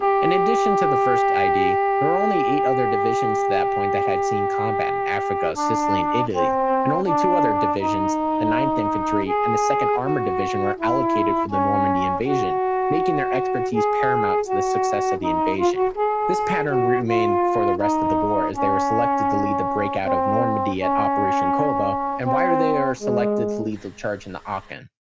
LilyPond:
\new Staff \with { instrumentName = "saxophone" } { \time 4/4 \tempo 4 = 81 g'1~ | g'2.~ g'8 d'8~ | d'8 c'4 d'4 dis'4.~ | dis'8 gis'4 fis'4 e'4 cis'8~ |
cis'8 fis'2 gis'4 fis'8~ | fis'8 dis'8 f'16 fis'16 gis'4 fis'8 f'4 | dis'4 cis'2 c'4 | cis'2 c'4 gis4 | }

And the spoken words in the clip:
In addition to the first ID, there were only eight other divisions to that point that had seen combat in Africa, Sicily, and Italy, and only two other divisions, the 9th Infantry and the 2nd Armored Division, were allocated for the Normandy invasion, making their expertise paramount to the success of the invasion. This pattern remained for the rest of the war as they were selected to lead the breakout of Normandy at Operation Cobra, and why they selected to lead the charge in the Aachen?